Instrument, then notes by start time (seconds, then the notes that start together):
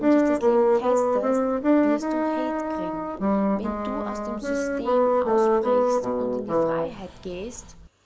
bassoon
0.00 D4
0.40 A#3
0.81 B3
1.21 C4
1.62 D4
2.00 D#4
3.19 G3
3.63 G#3
4.41 C#4
4.84 B3
5.24 A3
5.62 B3
6.01 B2
6.47 E3